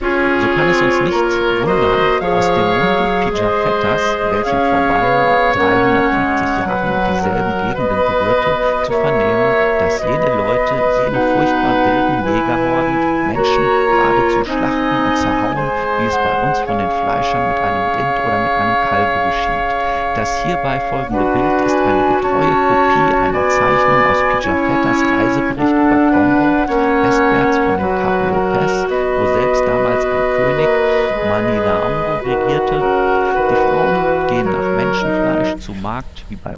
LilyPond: <<
  \new Staff \with { instrumentName = "flute" } { \time 4/4 \tempo 4 = 54 cis''4. dis''8 f''4 dis''4 | f''4 fis''2 dis''4 | e''4 dis''4 fis''4 gis''4 | ais''4 gis''4. fis''8 f''4~ |
f''2. fis''8 gis''8 | a''4 gis''2 fis''4~ | fis''2 dis''2~ | dis''4 fis''2 cis''8 dis''8 | }
  \new Staff \with { instrumentName = "oboe" } { \time 4/4 gis'4 ais'8 c''8 cis''4 c''4 | cis''2 b'8 ais'8 b'4 | cis''4 b'2. | cis''4 dis''4 c''4 cis''4~ |
cis''2. b'4 | cis''4 d''4 cis''4 a'8 b'8 | cis''4 b'8 ais'8 b'2~ | b'4. ais'8 b'4 ais'4 | }
  \new Staff \with { instrumentName = "clarinet" } { \time 4/4 f'4. fis'8 gis'2~ | gis'4 cis'4 fis'2~ | fis'2 dis'4 e'4 | fis'8 f'8 dis'4 gis'2~ |
gis'2. fis'4~ | fis'2 e'4 d'4 | cis'4 fis'2. | gis'4 fis'2~ fis'8 dis'8 | }
  \new Staff \with { instrumentName = "bassoon" } { \time 4/4 cis'8 c'8 ais4 f8 fis8 gis4 | cis'8 b8 ais8 gis8 fis4 b4 | ais4 b4 b,4 e4 | ais4 c'4 gis4 cis'4~ |
cis'2. d'4 | cis'4 b4 cis'4 d'4 | ais4 fis4 b4. ais8 | gis4 dis8 cis8 dis8 e8 fis4 | }
>>